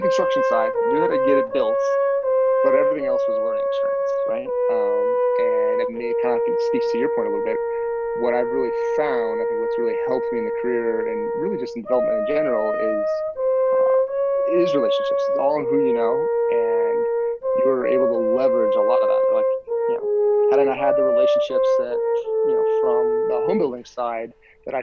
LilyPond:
\new Staff \with { instrumentName = "horn" } { \time 4/4 \tempo 4 = 81 c''4 ais'8 c''8 cis''4 c''4 | cis''2 b'2 | ais'1~ | ais'1 |
dis''2 c''4 cis''4~ | cis''4 ais'2~ ais'8 c''8 | cis''8 c''2 ais'8 gis'4 | d''4 c''8 ais'8 a'2 | }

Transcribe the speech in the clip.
construction side, knew how to get it built, but everything else was a learning experience, right? Um, and I mean, it kind of think speaks to your point a little bit what I've really found, I think what's really helped me in the career and really just in development in general is uh, is relationships. It's all in who you know, and you were able to leverage a lot of that. Like you know, had I not had the relationships that you know from the home building side that I